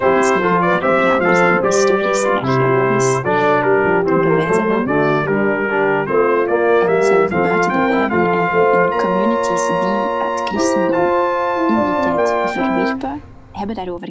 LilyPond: <<
  \new Staff \with { instrumentName = "trumpet" } { \time 4/4 \tempo 4 = 148 c''4. d''8 e''4 f''4 | d''2 c''2 | d''4 ais'4 c''2 | d''4 ais'2 c''4 |
d''4 e''4 f''4 g''4 | f''2 ais''2~ | ais''2. a''4~ | a''2 g''2 | }
  \new Staff \with { instrumentName = "horn" } { \time 4/4 g'4 a'8 b'8 c''2~ | c''4 b'4 g'2 | a'4 g'2 a'4 | fis'4 d'4 g'4 f'4~ |
f'4 g'4 a'4 ais'4 | a'4 c''4 cis''2~ | cis''2 c''2~ | c''4 d''2 c''8 ais'8 | }
  \new Staff \with { instrumentName = "trombone" } { \time 4/4 e'4 f'4 g'4 a'4 | g'4. f'8 e'2 | d'2 c'8 ais8 a8 g8 | a4 g4 d'4 c'4 |
ais2 c'8 f'4 e'8 | f'1~ | f'2 g'4 f'4~ | f'2. e'4 | }
  \new Staff \with { instrumentName = "tuba" } { \time 4/4 c'4 f4 c'4 f4 | g2 c2 | fis4 g8 f8 e4 fis4 | d4 g2 a4 |
ais4 g4 f4 c'4 | f4 a4 ais2~ | ais2 e'4 f'4~ | f'8 e'8 d'8 c'8 ais4 c'4 | }
>>